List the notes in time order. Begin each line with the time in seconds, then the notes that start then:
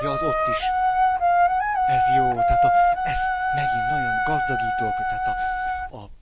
0.00 D#5
0.60 F#5
1.19 F5
1.48 F#5
1.60 G#5
1.75 F#5
2.36 F5
2.94 F#5